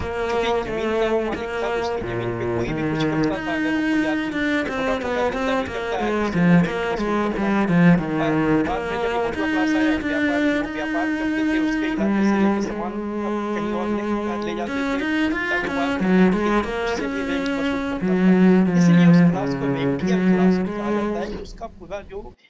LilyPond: \new Staff \with { instrumentName = "cello" } { \time 4/4 \tempo 4 = 90 ais4 a4 ais4 ais,4 | dis4 dis'4. d'8 c'8 b8 | c'8 ais8 gis8 f8 ais8 gis8 g8 f8 | dis4 ais4 dis'4 d'4 |
dis'2 g4 gis4~ | gis2 cis'8 dis'8 f'8 cis'8 | fis8 gis8 ais8 cis'4. fis4 | f4 cis4 fis4 gis4 | }